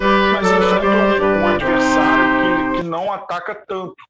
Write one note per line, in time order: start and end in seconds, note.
0.00 0.37 G3
0.00 0.40 G4
0.00 0.38 B4
0.00 1.61 D5
0.41 0.81 F#3
0.41 0.79 A4
0.41 0.59 A4
0.59 0.79 B4
0.79 1.17 G3
0.79 1.40 G4
0.79 1.21 C5
1.17 1.58 G2
1.17 1.59 B4
1.40 1.60 F4
1.59 2.81 C3
1.59 2.81 D#4
1.59 2.80 G4
1.59 2.81 C5